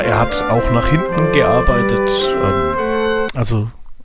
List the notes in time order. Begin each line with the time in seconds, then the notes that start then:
0.00 A3 F4 C5 F5
0.28 B3 D4 D5
0.53 C4 E4 C5 E5
0.82 F4
0.97 G4
1.08 F3 A4 D5
1.65 G3 G4 B4
2.18 C4 C5 E5
2.75 A3 A4 F#5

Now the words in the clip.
er hat auch nach hinten gearbeitet. Ähm, also